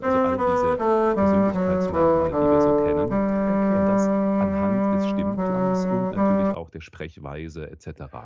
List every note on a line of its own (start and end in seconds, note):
0.02 0.37 C4
0.37 0.76 B3
0.78 1.15 A3
1.15 1.53 G3
1.53 1.91 F#3
1.91 2.30 E3
2.30 3.07 D3
3.09 5.36 G3
5.36 6.13 F#3
6.15 6.54 G3